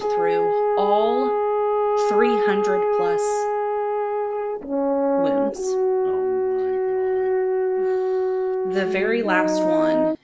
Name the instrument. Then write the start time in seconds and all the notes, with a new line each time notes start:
horn
0.00 G#4
4.62 C#4
5.55 F#4
9.22 D#4